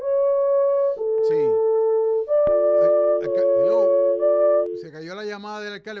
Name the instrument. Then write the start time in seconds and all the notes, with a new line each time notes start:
horn
0.00 C#5
0.97 A4
2.27 D5
3.23 C#5
4.18 D5